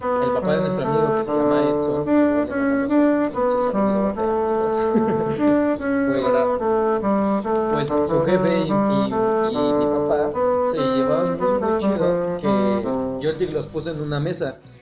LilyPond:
\new Staff \with { instrumentName = "bassoon" } { \time 4/4 \tempo 4 = 145 b4 fis4 a4 d4~ | d4 d'4 cis'4 d'4 | b4 g4 a2~ | a4 d'4 cis'4 b4 |
a4 g4 a4 d8 e8 | fis4 g4 a4 d4~ | d4 b4 c'4. b8 | a8 g8 f4 g4 c4 | }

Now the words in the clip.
el papá de nuestro amigo, que se llama Edson, que igual le mandamos un pinche saludo de amigos, pues, Ahora, pues su jefe y, y- y mi papá se llevaban muy, muy chido, que Yolti los puso en una mesa.